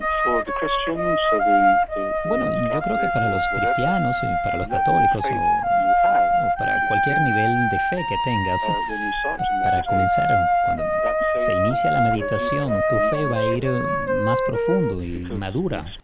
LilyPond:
\new Staff \with { instrumentName = "flute" } { \time 4/4 \tempo 4 = 128 dis''4 cis''4 dis''4 f''4 | dis''2 f''2~ | f''2 g''4 gis''4 | f''2 g''2~ |
g''4 ais''2 gis''4 | fis''4 f''2 dis''4~ | dis''4 f''4 cis''4 dis''4 | cis''8 c''8 cis''4 c''4 ais'4 | }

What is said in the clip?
Bueno, yo creo que para los cristianos y para los católicos o, para cualquier nivel de fe que tengas, uh, para comenzar, cuando se inicia la meditación, tu fe va a ir más profundo y madura,